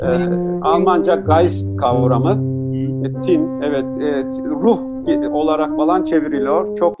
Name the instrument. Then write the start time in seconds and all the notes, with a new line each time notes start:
tuba
0.01 F3
0.63 G3
1.25 G2
1.90 C3
3.13 C4
5.06 D4
5.68 D#4
6.31 G#3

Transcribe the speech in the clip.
E, Almanca Geist kavramı e, tin, evet, e, ruh olarak falan çevriliyor. Çok